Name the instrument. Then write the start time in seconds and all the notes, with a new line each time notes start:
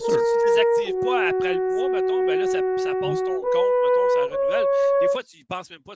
horn
0.00 A#4
0.85 F#4
3.42 B4
4.31 C#5